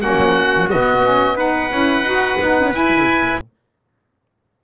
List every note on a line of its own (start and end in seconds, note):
0.00 0.69 A#3
0.00 0.68 C#4
0.00 1.36 F#4
0.00 0.69 F#5
0.69 1.71 B3
0.69 1.02 B3
0.69 1.38 D#5
1.02 1.36 C#4
1.36 1.70 D#4
1.36 3.40 B4
1.36 2.74 F#5
1.70 2.02 C#4
1.70 2.04 E4
2.02 2.36 D#4
2.02 2.38 F#4
2.39 2.73 B3
2.39 2.72 D#4
2.72 3.40 E4
2.72 3.41 E4
2.72 3.41 G#5